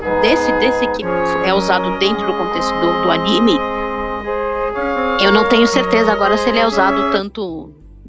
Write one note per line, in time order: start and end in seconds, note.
0.00 1.01 G#2
0.00 1.01 B3
0.00 1.00 D#4
0.00 0.99 G#4
1.00 1.50 F3
1.00 2.50 C#4
1.00 1.50 G#4
1.00 1.50 C#5
1.50 1.99 F#3
1.50 1.99 A#4
1.50 4.73 D#5
1.99 4.74 G#3
1.99 4.22 G#4
2.52 4.23 C4
4.23 5.23 G#4
4.23 4.72 C5
4.72 4.94 C#4
4.72 6.20 C#5
4.72 5.72 F5
4.94 5.18 C4
5.22 5.45 A#3
5.22 6.22 A#4
5.45 5.69 G#3
5.72 6.18 F#3
5.72 6.71 D#5
6.18 6.68 G#3
6.18 7.20 G#4
6.18 6.69 C5
6.69 7.20 C#4
6.69 7.19 C#5
6.69 7.20 E5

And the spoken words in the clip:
desse desse que é usado dentro do contexto do, do anime eu não tenho certeza agora se ele é usado tanto